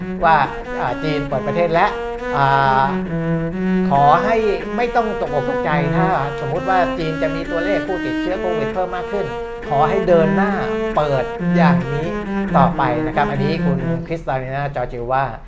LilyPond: \new Staff \with { instrumentName = "cello" } { \time 4/4 \tempo 4 = 137 fis8 gis8 ais8 b8 cis'4 gis4 | ais4 b8 ais8 gis8 fis8 e4 | fis4 b4 ais8 gis8 ais4 | b4 e4 ais4 c'4 |
cis'4 d'4 dis'4 a4 | ais2 a4 g4 | a4 ais4 f4 ais8 gis8 | g8 f8 dis4 gis8 g8 f8 e8 | }